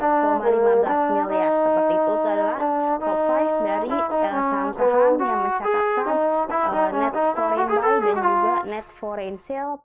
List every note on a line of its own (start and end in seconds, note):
0.00 0.42 D4
0.42 0.85 A#3
0.87 1.28 D4
1.28 2.58 D#4
2.58 3.00 D4
3.00 3.87 D#4
3.89 4.10 E4
4.10 4.31 D#4
4.31 4.74 C#4
4.78 5.19 B3
5.19 5.62 F#4
5.63 6.05 G#4
6.05 6.48 D#4
6.50 6.72 E4
6.72 6.91 D#4
6.91 7.13 C#4
7.14 7.36 D#4
7.36 7.57 E4
7.57 7.68 F#4
7.69 7.80 G#4
7.82 8.02 A4
8.02 8.12 G#4
8.15 8.23 F#4
8.23 8.66 F4